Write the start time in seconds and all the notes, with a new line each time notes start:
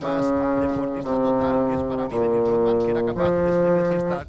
0.00 C#3
1.03 C3
2.11 A#2
3.15 F3